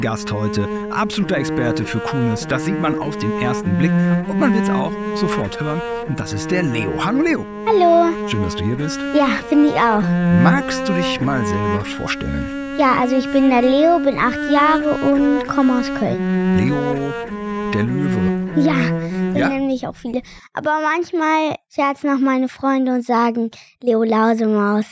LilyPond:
\new Staff \with { instrumentName = "cello" } { \time 4/4 \tempo 4 = 99 gis2 dis4 ais4 | dis4 gis4 f4 g4 | gis4 ais4 dis2 | gis2~ gis8 cis'4 ais8~ |
ais8 f4 c'4 gis4 cis'8~ | cis'2.~ cis'8 d'8~ | d'8 cis'8 b8 cis'4 fis4 b8 | ais8 gis4 fis4 e4 fis8 | }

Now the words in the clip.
Gast heute, absoluter Experte für Coolness. Das sieht man auf den ersten Blick und man wird es auch sofort hören. Und das ist der Leo. Hallo Leo. Hallo. Schön, dass du hier bist. Ja, finde ich auch. Magst du dich mal selber vorstellen? Ja, also ich bin der Leo, bin acht Jahre und komme aus Köln. Leo, der Löwe. Ja, dann Ja? mich auch viele. Aber manchmal scherzen auch meine Freunde und sagen Leo Lausemaus.